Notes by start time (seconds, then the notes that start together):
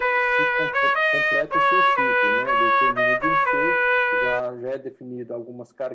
0.00 B4
0.73 C#5
0.95 D#5
1.50 C#5
1.96 B4
2.45 C#5
2.96 D#5
3.21 C#5
3.45 B4